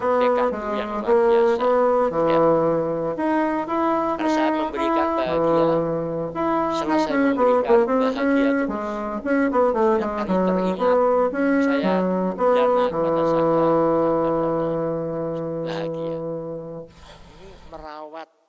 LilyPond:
\new Staff \with { instrumentName = "bassoon" } { \time 4/4 \tempo 4 = 114 b4 gis4 ais4 b4 | e2 dis'4 e'4 | dis'4 e'4 e2 | e'4 dis'8 cis'8 b8 ais8 c'8 cis'8~ |
cis'8 gis4 cis'8 b8 a8 gis8 fis8~ | fis8 b4 cis'4 fis4 b8~ | b8 e2.~ e8~ | e1 | }